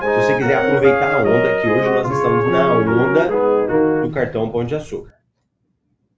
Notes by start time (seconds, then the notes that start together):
0.00 G#3 D#4 C5 G#5
0.40 A#3 A#4 C#5 F#5
0.60 C4
0.82 C#4 G#4 F5
1.24 F#3 A#4 D#5
1.64 G#3 G#4 C5
1.84 F#4
2.03 C#3 F4 G#4
2.09 C#5
2.47 F3 C#4
2.86 F#3 F#4 A#4
3.27 G#3 B3 D#4 G#4
3.68 D#3 A#3 F#4